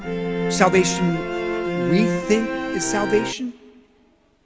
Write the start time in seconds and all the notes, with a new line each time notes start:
0.00 F3 C4 A4 F5
0.58 A#4
1.11 A3 F4 C5
1.66 F3
2.21 C4 E4 G5
2.77 C3 A#4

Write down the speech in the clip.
salvation we think is salvation?